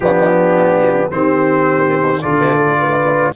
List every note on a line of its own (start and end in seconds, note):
0.00 1.10 F3
0.00 1.11 B3
0.00 1.12 D4
0.00 1.10 G4
1.11 2.22 D#3
1.11 2.22 C4
1.11 2.22 G4
1.11 2.21 C5
2.21 3.32 D3
2.21 3.32 F4
2.21 2.77 A4
2.21 3.32 D5
2.78 3.32 B4